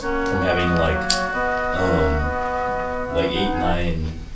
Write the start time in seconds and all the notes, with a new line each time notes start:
0.00 A#3 C#4 F#4 C#5
0.44 G#3 B3 D#5
0.87 F#3 A#3 C#5
1.32 B3 D#5
1.75 A#3 C#4 E5
2.19 B3 D#5
3.09 C#4 E5
3.31 D#4 F#5
3.52 G#4
3.64 A4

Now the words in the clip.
from having like, um, like eight, nine,